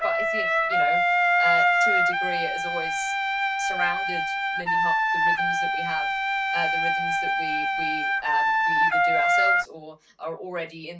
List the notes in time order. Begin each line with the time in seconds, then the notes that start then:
0.00 E5
0.70 F5
2.12 G5
4.65 A5
5.37 G5
8.23 A5
8.91 F5